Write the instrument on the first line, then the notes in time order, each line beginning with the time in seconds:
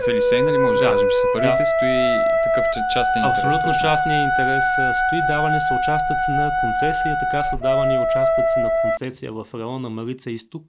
flute
0.00 B4
1.36 E5
2.73 F#5
7.61 E5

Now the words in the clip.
в Елисей, нали може да. да кажем, че са първите, да. стои такъв частен интерес. Абсолютно частния интерес стои. Даване са участъци на концесия, така са давани участъци на концесия в района Марица Изток,